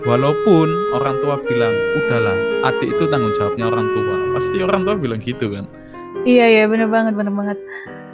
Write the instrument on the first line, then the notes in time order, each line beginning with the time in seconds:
clarinet
0.00 G#4
1.43 A#4
2.86 G#4
3.58 F#4